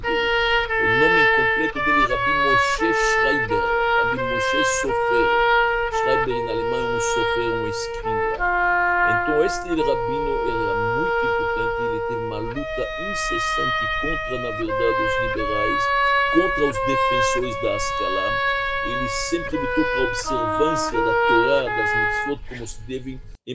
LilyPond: \new Staff \with { instrumentName = "oboe" } { \time 4/4 \tempo 4 = 86 ais'4 a'4. d''8 cis''4 | a'4 ais'4 c''4 ais'4~ | ais'8 a'8 ais'2~ ais'8 a'8 | f'2 ais'2~ |
ais'2 dis''2~ | dis''4 c''4 cis''2 | c''4 cis''2. | b'4 dis'4 ais'4 gis'4 | }